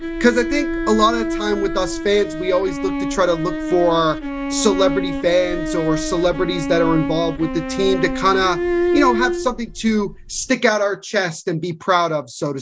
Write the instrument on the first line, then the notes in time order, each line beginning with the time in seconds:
viola
0.00 E4
2.10 D#4
2.64 C#4
3.19 D#4
4.21 C#4
5.23 D#4
6.32 C#4
7.40 C4
8.43 F4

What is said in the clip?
because I think a lot of the time with us fans, we always look to try to look for celebrity fans or celebrities that are involved with the team to kind of you know have something to stick out our chest and be proud of so to